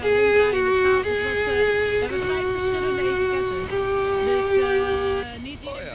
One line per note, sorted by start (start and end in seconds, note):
0.02 0.52 G#4
0.52 1.03 F#4
1.03 2.08 G#4
2.10 3.68 F#4
3.70 5.23 G4